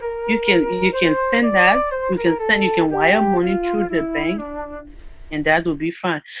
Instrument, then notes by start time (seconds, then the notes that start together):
flute
0.00 A#4
0.92 C5
1.41 D5
1.90 C5
2.16 A#4
2.39 A4
2.90 G4
3.39 F4
3.89 E4
4.37 D4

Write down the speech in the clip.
You can you can send that. You can send you can wire money through the bank, and that will be fine.